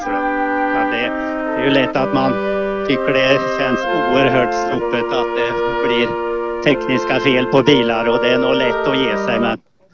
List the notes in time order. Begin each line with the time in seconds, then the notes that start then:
0.00 B3 D4 G4 G5
0.98 C4 D#4 D#5
1.45 A4
1.93 G3 G4 B4 D5
2.88 C4 C5 D#5
3.81 A3 F4 F5
4.78 A#3 A#4 D5
6.66 A3 C5
7.63 A#3 A#4 D5
8.60 A3 G4 D#5
9.08 G3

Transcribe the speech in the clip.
Så. Ja, det, det är ju lätt att man tycker det känns oerhört snopet att det blir tekniska fel på bilar och det är nog lätt att ge sig men